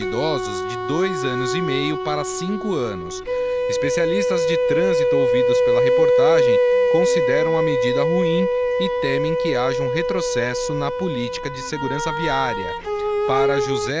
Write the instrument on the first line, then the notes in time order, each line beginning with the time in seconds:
violin
0.00 F#4
3.26 B4
11.71 A#4
12.84 G#4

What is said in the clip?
idosos, de 2 anos e meio para 5 anos. Especialistas de trânsito ouvidos pela reportagem consideram a medida ruim e temem que haja um retrocesso na política de segurança viária. Para José